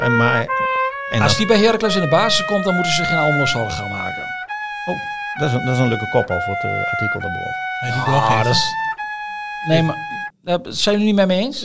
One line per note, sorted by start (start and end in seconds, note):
0.00 0.44 A#4
0.48 0.90 C5
0.90 1.80 C#5
1.82 2.67 D#5
2.67 3.56 F5
3.56 4.45 F#5
4.48 5.36 G#5
5.36 6.25 F#5
6.30 7.19 F5
7.20 8.05 F#5
8.05 8.94 A5
8.97 10.30 G#5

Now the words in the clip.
En, maar, eh, en Als dat, die bij Heracles in de basis komt, dan moeten ze zich geen Almelo zorgen gaan maken. dat, is een, dat is een leuke kop al voor het eh, artikel daarboven. Ga je die Ah, dat is... Nee, maar... daar zijn jullie niet mee mee eens?